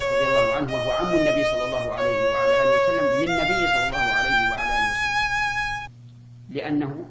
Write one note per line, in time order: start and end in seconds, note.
0.00 0.64 C#5
0.68 1.97 D#5
1.97 3.26 C#5
3.26 3.91 F5
3.92 4.57 G5
4.57 5.87 G#5